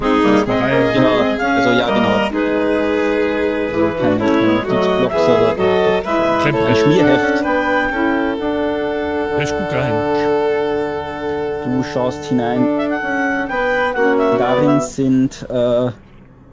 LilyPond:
<<
  \new Staff \with { instrumentName = "clarinet" } { \time 4/4 \tempo 4 = 129 gis'4 dis''2 f''4 | dis''4 b'2.~ | b'4 cis''4 dis''4 e''4 | dis''4 e''4 cis''4 fis''4 |
g''2 fis''2~ | fis''1~ | fis''2.~ fis''8 e''16 fis''16~ | fis''4 g''4 fis''8 e''8 d''8 e''8 | }
  \new Staff \with { instrumentName = "violin" } { \time 4/4 dis'4 gis'2. | ais'4 gis'2.~ | gis'8 fis'8 e'4 fis'4 gis'4 | a'4 b'4 a'2 |
b'4 a'2.~ | a'1~ | a'1~ | a'4 b'4 fis'2 | }
  \new Staff \with { instrumentName = "saxophone" } { \time 4/4 c'8 ais8 c'8 cis'8 dis'8 c'8 cis'4 | ais4 dis'2. | e'8 d'8 cis'8 b8 a4 b4 | fis'4 e'2 d'4~ |
d'4 e'4 d'2~ | d'1~ | d'1~ | d'2 cis'4 b4 | }
  \new Staff \with { instrumentName = "bassoon" } { \time 4/4 gis8 g8 gis8 ais8 c'8 gis8 cis'4 | g4 gis2. | e4 a8 gis8 fis4 e4 | fis4 gis4 a4 d'8 cis'8 |
b4 cis'4 d'2 | d1~ | d2. d'4 | cis'4 b4 ais4 b4 | }
>>